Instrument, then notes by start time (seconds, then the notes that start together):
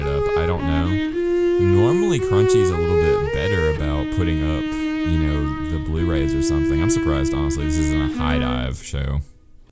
viola
0.00 G#4
0.59 C#4
0.85 D#4
1.13 F4
2.18 F#4
2.72 G#4
3.26 A#4
3.77 D#4
5.97 E4
7.59 D#4
8.14 B3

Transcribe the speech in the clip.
it up. I don't know. Normally Crunchy's a little bit better about putting up, you know, the Blu-rays or something. I'm surprised honestly. This isn't a HIDIVE show.